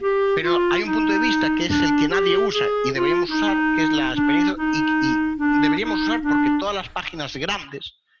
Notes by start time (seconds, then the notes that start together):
0.00 G4
0.41 F4
0.83 D#4
1.66 D4
2.09 G4
2.50 G#4
2.95 F4
3.27 D#4
4.12 D4
4.55 D#4
5.36 D4
5.81 D#4
6.20 D4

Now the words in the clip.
Pero hay un punto de vista que es el que nadie usa y deberíamos usar, que es la experiencia, y deberíamos usar porque todas las páginas grandes,